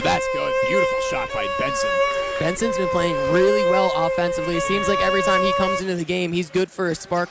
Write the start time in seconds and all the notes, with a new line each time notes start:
0.00 C5
1.29 C#5
2.60 C5
4.52 C#5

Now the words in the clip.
That's good. Beautiful shot by Benson. Benson's been playing really well offensively. It seems like every time he comes into the game, he's good for a spark